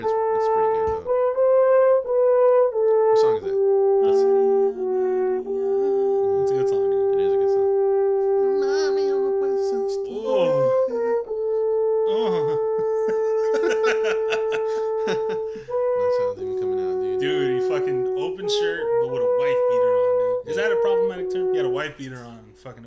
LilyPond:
\new Staff \with { instrumentName = "horn" } { \time 4/4 \tempo 4 = 88 a'4. b'8 c''4 b'4 | a'4 g'2 fis'4 | g'1~ | g'2. c''4 |
ais'8 a'2.~ a'8~ | a'2. b'4 | fis'2. gis'8 ais'8 | b'2 ais'4 fis'4 | }